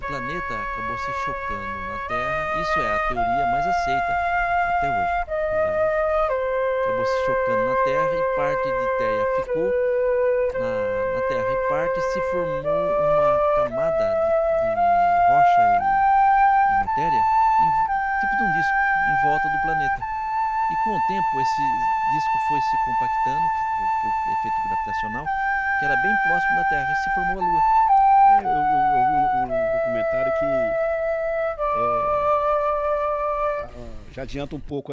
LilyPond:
\new Staff \with { instrumentName = "flute" } { \time 4/4 \tempo 4 = 57 cis''2 dis''4 f''4~ | f''4 dis''4 c''2~ | c''4 b'4 c''2 | d''4 e''4 f''4 g''4 |
a''4 g''2 a''4~ | a''1 | g''2 a''8 g''8 fis''4 | e''2 d''2 | }